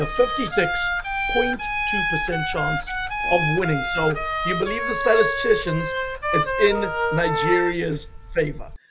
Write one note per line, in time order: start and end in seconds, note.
0.00 0.50 D#5
0.50 1.02 F5
1.04 1.55 G5
1.58 2.31 G#5
2.31 2.56 F#5
2.56 2.81 F5
2.86 3.09 F#5
3.09 3.61 G#5
3.62 4.14 F5
4.14 4.65 D#5
4.65 5.65 C#5
5.65 6.16 C5
6.22 6.45 D5
6.45 6.69 C5
6.69 7.21 A#4
7.22 7.74 A4